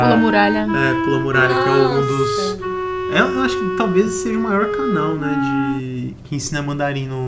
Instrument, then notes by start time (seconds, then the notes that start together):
clarinet
0.00 D#4
0.65 E4
1.29 F#4
1.90 G#4
2.59 F#4
4.55 G#4
5.16 C#4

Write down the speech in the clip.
Pula muralha. É, Pula Muralha, que é um dos... É, eu acho que talvez seja o maior canal, né, de que ensina mandarim no,